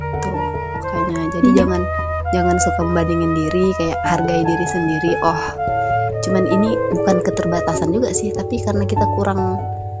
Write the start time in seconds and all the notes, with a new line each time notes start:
0.00 A#4
0.83 C5
1.12 C#5
1.67 D#5
2.24 F5
2.79 D#5
3.91 F5
4.15 F#5
4.43 G#5
5.56 F5
6.12 D#5
6.65 C5
6.94 D5
7.23 D#5